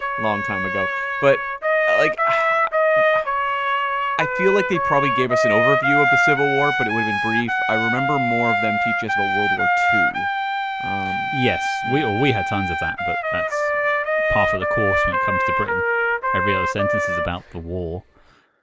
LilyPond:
\new Staff \with { instrumentName = "trumpet" } { \time 4/4 \tempo 4 = 111 cis''2. dis''4 | e''4 dis''4 cis''4.~ cis''16 b'16~ | b'8. cis''4 dis''4 f''4 fis''16~ | fis''8. gis''4 fis''4 f''4~ f''16~ |
f''8. g''4 f''4 g''4~ g''16~ | g''1 | f''8 dis''8 d''4 dis''4 d''4 | c''4 ais'4 c''4 d''4 | }